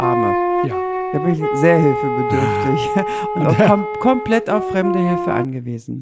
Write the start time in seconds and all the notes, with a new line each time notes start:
0.00 F4
0.67 F#4
1.38 G#4
4.44 F#4
4.77 F4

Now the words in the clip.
Arme. Ja. Da bin ich sehr hilfebedürftig und, und auch kom komplett auf fremde Hilfe angewiesen.